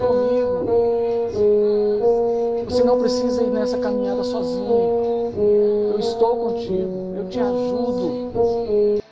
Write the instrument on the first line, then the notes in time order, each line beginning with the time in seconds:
tuba
0.00 B3
0.66 A#3
1.33 G#3
1.99 A#3
2.70 B3
4.66 A#3
5.35 G#3
5.99 A#3
6.67 F#3
7.33 B3
8.35 A#3
8.66 G#3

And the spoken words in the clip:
comigo. Você não precisa ir nessa caminhada sozinho. Eu estou contigo, eu te ajudo.